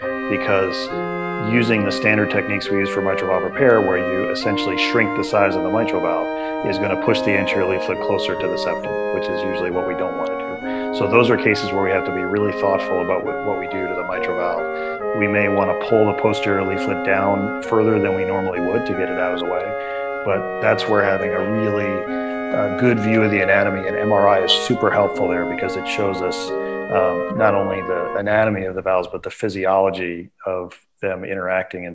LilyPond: <<
  \new Staff \with { instrumentName = "trumpet" } { \time 4/4 \tempo 4 = 68 dis''4 f''4 dis''4 d''4 | dis''4 f''4 g''2 | gis''4 ais''4 gis''4 fis''4~ | fis''4 f''4 dis''4 f''4 |
fis''8 f''8 dis''4 f''2 | fis''4 gis''8 fis''8 f''4 dis''4~ | dis''4 fis''4 f''4 dis''4 | f''2 dis''4 cis''4 | }
  \new Staff \with { instrumentName = "horn" } { \time 4/4 c''2. b'4 | c''4 ais'2. | c''4 cis''4 c''4 cis''4 | gis'1 |
cis''4 c''4 cis''2~ | cis''4 dis''4 cis''4 ais'4 | c''4 dis''4 cis''4 c''8 ais'8 | gis'4 ais'4. c''4 ais'8 | }
  \new Staff \with { instrumentName = "trombone" } { \time 4/4 g'4 gis'4 g'2~ | g'4 f'4 dis'2~ | dis'2. cis'4 | dis'4 cis'4 c'4 cis'8 dis'8 |
f'8 g'8 gis'2. | ais'4 gis'2 fis'4 | gis'2.~ gis'8 fis'8 | f'8 dis'8 cis'4. c'8 cis'16 dis'16 f'8 | }
  \new Staff \with { instrumentName = "tuba" } { \time 4/4 c'4 f4 c'4 g4 | c'4 d'4 dis'4. d'8 | c'8 ais8 gis8 g8 gis4 ais4 | c'4 cis'4 gis4 cis'4 |
ais4 gis4 cis'4 c'4 | ais4 c'4 cis'4 fis4 | gis4 c'4 cis'4 gis4 | cis'8 c'8 ais4 g8 a8 ais4 | }
>>